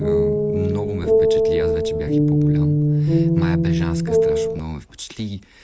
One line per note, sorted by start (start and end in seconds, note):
0.00 1.02 G#3
1.04 2.06 A3
2.06 3.07 D3
3.07 4.07 E3
4.07 4.58 A3